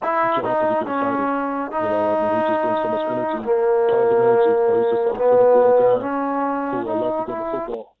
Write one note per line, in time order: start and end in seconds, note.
0.02 0.43 E4
0.43 0.85 D#4
0.85 1.71 C#4
1.71 3.42 D#4
3.43 5.14 A#3
5.15 6.00 B3
6.00 6.86 C#4
6.86 7.27 D#4
7.27 7.70 E4